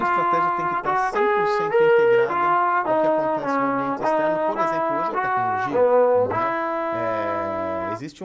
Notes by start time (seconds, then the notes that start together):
0.00 F4
0.85 F#4
1.14 G#4
1.71 A#4
2.29 F4
2.85 D#4
3.42 C#4
4.03 D#4
4.55 E4
5.14 F#4
5.72 B3
6.31 E4